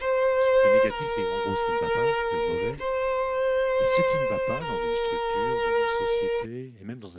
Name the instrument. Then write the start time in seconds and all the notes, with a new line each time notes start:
violin
0.00 C5
0.89 A#4
2.79 C5
4.60 A#4